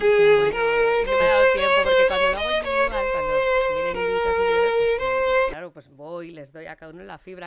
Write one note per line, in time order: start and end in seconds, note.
0.00 0.52 G#4
0.52 1.04 A#4
1.06 1.57 C5
1.57 1.84 C#5
1.84 2.09 C5
2.09 2.35 C#5
2.37 2.63 D#5
2.64 2.90 C#5
2.91 3.94 C5
3.94 4.98 A#4
4.98 5.50 C5